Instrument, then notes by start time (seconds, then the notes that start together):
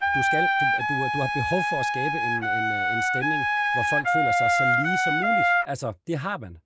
trumpet
0.00 G5
0.79 G#5
2.41 F#5
3.21 G#5
4.04 F5
4.84 F#5
5.23 F5